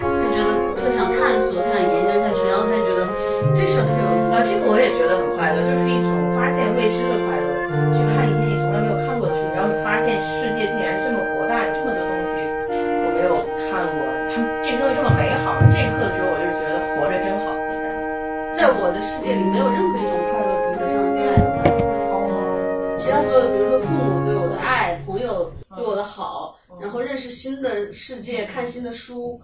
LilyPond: <<
  \new Staff \with { instrumentName = "flute" } { \time 4/4 \tempo 4 = 78 cis''4 fis''4 f''4 dis''4~ | dis''4 f''4 cis''4 c''4~ | c''2 f''2 | g''1~ |
g''8 f''4 g''2~ g''8~ | g''1~ | g''4 ais''4 gis''4 f''4~ | f''4 dis''2 cis''4 | }
  \new Staff \with { instrumentName = "horn" } { \time 4/4 gis'4 ais'8 c''8 cis''2 | c''2~ c''8 ais'8 a'4~ | a'2 ais'2~ | ais'1~ |
ais'1~ | ais'1~ | ais'2 c''4 gis'4 | ais'2 gis'2 | }
  \new Staff \with { instrumentName = "horn" } { \time 4/4 f'4 fis'4 gis'4 ais'4 | gis'8 g'8 f'2.~ | f'1 | dis'1~ |
dis'8 f'4 dis'2~ dis'8~ | dis'1~ | dis'2. cis'4~ | cis'2 c'4 f'4 | }
  \new Staff \with { instrumentName = "double bass" } { \time 4/4 cis'8 c'8 ais4 gis4 fis4 | gis4 a4 ais4 f4~ | f2 d2 | dis2.~ dis8 dis'8~ |
dis'8 d'4 dis'2~ dis'8~ | dis'1~ | dis'4 g4 gis4 cis'8 c'8 | ais8 gis8 fis4 gis4 cis4 | }
>>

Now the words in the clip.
他觉得特想探索，特想研究下去，然后他就觉得这事儿特有意思。啊，这个我也觉得很快乐，就是一种发现未知的快乐。去看一些你从来没有看过的事情，然后你发现世界竟然是这么博大，有这么多东西我没有看过，他们这些东西这么美好。那这一刻的时候，我就觉得活着真好。在我的世界里，没有任何一种快乐比得上恋爱的快乐。哦。其他所有的，比如说父母对我的爱，朋友对我的好，然后认识新的世界，看新的书，